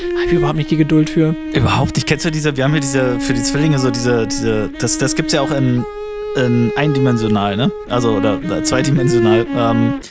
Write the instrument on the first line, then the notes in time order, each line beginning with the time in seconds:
viola
0.00 F4
0.54 D#4
2.63 C#4
4.73 D#4
5.77 G#4
7.89 C#4
8.43 D#4
8.96 F4
9.45 C#4